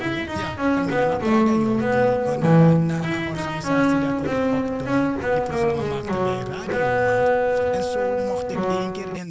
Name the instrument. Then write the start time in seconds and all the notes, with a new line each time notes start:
double bass
0.00 E4
0.27 D#4
0.57 C#4
0.90 B3
1.21 A3
1.81 B3
2.42 E3
3.03 E4
3.34 D#4
3.63 C#4
4.26 C4
4.86 C#4
5.21 B3
5.50 A#3
5.79 G#3
6.08 F#3
6.71 B3
8.55 F#3